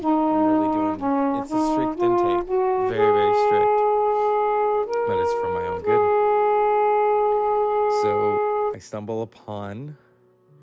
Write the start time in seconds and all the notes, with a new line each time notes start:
0.00 D#4
0.96 C#4
1.47 D#4
1.94 F4
2.44 F#4
2.93 G#4
4.85 A#4
5.82 G#4